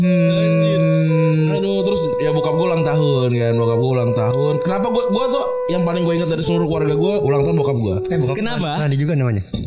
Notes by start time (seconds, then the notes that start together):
0.00 C#5
1.07 B4
1.37 A#4
1.63 B4
3.32 A#4
3.88 B4
6.43 A4
6.68 G#4
7.84 F#4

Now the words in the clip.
Anjir. Aduh, terus ya bokap gue ulang tahun kan. Bokap gue ulang tahun. Kenapa gue gue tuh yang paling gue ingat dari seluruh keluarga gue ulang tahun bokap gue. Eh bukan. Kenapa? Randi juga namanya.